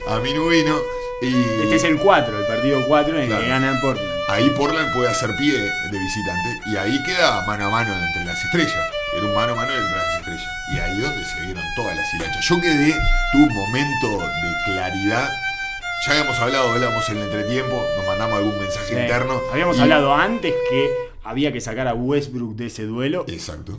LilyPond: \new Staff \with { instrumentName = "violin" } { \time 4/4 \tempo 4 = 91 b'2 cis''4 d''4~ | d''4 e''4 d''4 e''4 | fis''4 a''4 fis''4. g''8~ | g''8 fis''8 e''8 d''4 e''4 fis''8~ |
fis''4. gis''4 g''4 f''8~ | f''8 a''4 f''4 g''4. | f''4 e''4 d''2~ | d''4 c''2 b'4 | }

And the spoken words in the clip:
A mí no vino. Y Este es el 4, el partido 4 en el Claro. que gana Portland. ahí Portland puede hacer pie de visitante. Y ahí queda mano a mano entre las estrellas. Era un mano a mano entre las estrellas. Y ahí donde se vieron todas las hilachas. Yo quedé, tuve un momento de claridad. Ya habíamos hablado, hablábamos en el entretiempo, nos mandamos algún mensaje Sí. interno. Habíamos y- hablado antes que había que sacar a Westbrook de ese duelo Exacto.